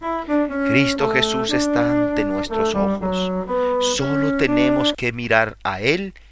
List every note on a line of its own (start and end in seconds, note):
0.01 0.26 E4
0.27 0.48 D4
0.48 0.98 C#4
0.98 1.47 A3
1.48 2.47 D4
2.49 2.72 A3
2.72 2.97 G3
3.00 3.46 F#3
3.46 3.96 B3
3.98 4.46 C#4
4.46 4.95 D4